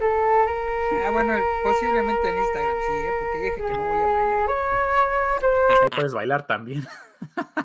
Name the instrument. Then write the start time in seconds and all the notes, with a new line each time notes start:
flute
0.00 A4
0.46 A#4
3.58 G#4
4.47 C#5
5.42 C5